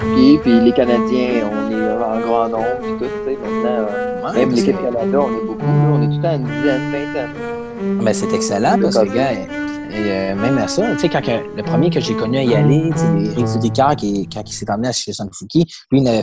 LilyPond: \new Staff \with { instrumentName = "double bass" } { \time 4/4 \tempo 4 = 139 a4 b4 a4 d'8 cis'8 | b4 ais4 b8 a8 gis4 | a4 b4 a8 g8 fis8 g8 | a4 d2 d'4~ |
d'4 ais4 g4 a4 | g4 c'4 d'4 e'4 | cis'4 d'4 gis4 e4 | a4 d4 e4 a,4 | }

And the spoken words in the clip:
fouquille, puis les Canadiens, on est en grand nombre, puis tout, tu sais, maintenant, euh, Ouais, même l'équipe Canada, on est beaucoup, là, on est tout le temps une dizaine, vingtaine. Mais c'est excellent parce que, gars, euh, même à ça, tu sais, quand que- le premier que j'ai connu à y aller, tu sais, Vudicard, qui, quand il s'est emmené à chez Sanfuki, lui, il avait